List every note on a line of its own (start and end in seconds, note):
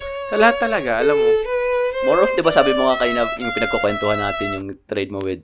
0.00 0.97 C#5
0.98 1.45 A4
1.45 1.92 B4
1.92 2.40 C5
2.44 2.90 D5
2.90 3.38 E5
3.40 3.87 F5
3.87 4.59 E5